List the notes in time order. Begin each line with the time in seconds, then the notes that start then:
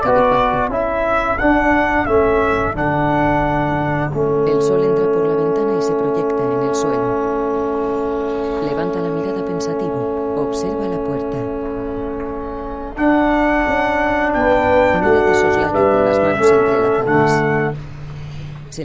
0.00 B3 F#4 B4 D5
0.68 C#4 E4 A4 E5
1.38 D4 F#5
2.05 A3 C#4 E5
2.74 D3 D4 F#5
4.12 A3 C#4 E5
12.95 D4 F#5
13.67 C#4
14.33 B3 B4 G5
15.01 A3 F#4 F#5
15.71 G3 B4 E5
16.37 A3 C#4 A4
17.05 D3 A3 F#5